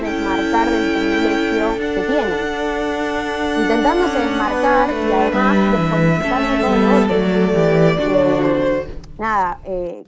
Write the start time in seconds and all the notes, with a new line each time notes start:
0.00 E4 A4 G5
0.07 C#4
1.76 D4 F#5
4.01 C#4
4.44 B3 B4
4.90 A3
5.31 G3 E5
5.76 E3
6.22 A3 C#4 A4
6.65 G3 B3
7.08 F#3 A3 D5
7.53 E3 G4
7.98 D3 D4 F#4
8.42 C5